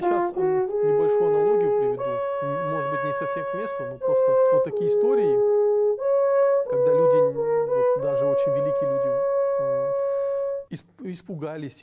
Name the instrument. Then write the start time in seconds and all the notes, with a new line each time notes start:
horn
0.01 F4
0.36 F#4
0.68 G#4
1.97 C#5
4.01 C5
4.69 G#4
5.98 C#5
6.66 B4
7.35 A#4
7.67 B4
7.99 C#5